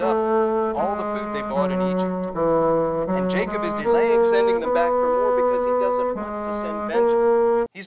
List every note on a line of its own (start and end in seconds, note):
0.00 0.74 A3
0.77 1.54 G#3
1.54 2.31 F#3
2.34 3.06 E3
3.06 3.44 F#3
3.45 3.83 G#3
3.83 4.60 A#3
4.63 6.14 B3
6.14 6.91 G#3
6.92 7.66 A#3